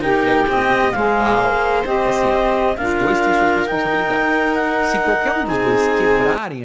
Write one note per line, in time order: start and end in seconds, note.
0.00 0.45 D#4
0.00 0.93 G4
0.00 0.47 A#4
0.00 0.91 G5
0.47 0.93 C4
0.47 0.95 D#5
0.91 1.37 G#3
0.91 1.84 G#4
0.91 2.77 C5
0.91 1.82 F5
1.37 1.83 A#3
1.84 2.76 C4
1.84 2.74 G4
1.84 2.77 D#5
2.77 3.66 D4
2.77 3.66 F4
2.77 5.49 A#4
2.77 3.67 F5
3.66 5.46 D#4
3.66 6.38 D#4
3.66 4.55 G5
4.55 5.46 F#5
5.46 6.37 C4
5.46 6.38 G#4
5.46 6.38 G#5